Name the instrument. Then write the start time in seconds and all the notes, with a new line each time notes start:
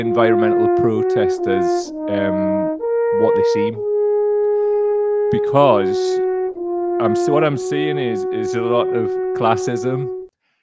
horn
0.00 F4
0.92 F#4
1.37 F4
1.85 D#4
2.79 A#4
3.73 G#4
5.60 F#4
6.55 F4
7.50 F#4